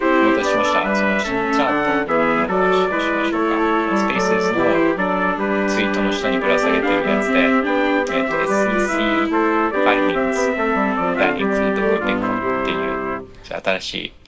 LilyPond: <<
  \new Staff \with { instrumentName = "trumpet" } { \time 4/4 \tempo 4 = 145 c''4 d''4 e''2 | fis''4 e''4 d''2 | cis''2 d''4. c''8 | d''4 b'2 e''8 d''8~ |
d''8 f''8 e''4. g''4 e''8~ | e''8 d''4 e''4 c''4 d''8~ | d''8 e''2 d''8 e''16 f''16 d''8~ | d''4. c''2~ c''8 | }
  \new Staff \with { instrumentName = "trumpet" } { \time 4/4 g'4. a'8 b'4 a'4~ | a'4 gis'4 a'4 b'4 | a'2. g'4 | a'4 g'2.~ |
g'1 | c''8 b'2 a'4 g'8~ | g'4. a'4. f'8 g'8~ | g'4 f'8 e'2~ e'8 | }
  \new Staff \with { instrumentName = "viola" } { \time 4/4 e'4 d'2 cis'4 | d'8 cis'8 b4 fis'4 e'4~ | e'2 a4 e'4 | d'2. c'8 b8 |
c'8 d'8 b8 c'4 d'4 c'8 | g'4 f'8 e'2 d'8~ | d'8 c'2.~ c'8~ | c'8 a8 b4 g2 | }
  \new Staff \with { instrumentName = "bassoon" } { \time 4/4 c'4 b4 g4 a4 | d4 e4 fis4 gis4 | a4. g8 fis4 e4 | fis4 g2 c'8 b8 |
a8 b8 g8 c'4 b4 c'8 | e8 g4 gis4 a4 b8~ | b8 c'8 b8 a8 g8 f8 d8 g8~ | g4 g,4 c2 | }
>>